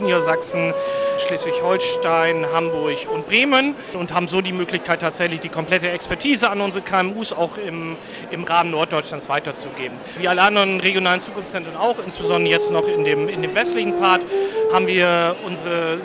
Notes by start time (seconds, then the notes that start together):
0.00 B4
0.49 C#5
1.40 B4
3.06 A4
3.25 B4
12.19 G#4
13.35 F#4
13.60 F4
14.28 G4
14.52 A4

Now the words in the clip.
Niedersachsen, Schleswig-Holstein, Hamburg und Bremen und haben so die Möglichkeit tatsächlich die komplette Expertise an unsere KMUs auch im, im Rahmen Norddeutschlands weiterzugeben. Wie alle anderen regionalen Zukunftszentren auch, insbesondere jetzt noch in dem, in dem westlichen Part, haben wir unsere,